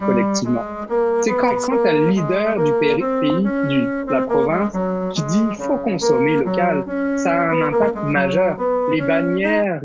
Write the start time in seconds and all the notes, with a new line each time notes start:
0.00 G3
0.44 G#3
0.89 A#3
1.27 B3
1.69 A#3
2.16 G#3
2.56 A#3
2.99 C4
3.43 C#4
4.06 C4
4.28 A#3
4.48 G#3
4.73 F#3
5.14 G#3
5.57 C#3
6.00 A#3
6.44 F#3
6.85 C#4
7.48 B3
7.71 A#3
7.94 G#3
8.14 F#3
8.56 B3
8.97 C#4
9.43 D#4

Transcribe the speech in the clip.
collectivement. C'est quand quand as le leader du pays, du, de la province qui dit faut consommer local, ça a un impact majeur. Les bannières